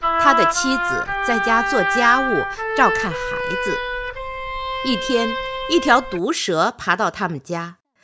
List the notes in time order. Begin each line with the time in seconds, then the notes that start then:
0.02 E4
0.53 F4
1.06 G4
2.57 A4
3.09 B4
4.15 C5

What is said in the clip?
他的妻子在家做家务，照看孩子。一天，一条毒蛇爬到他们家，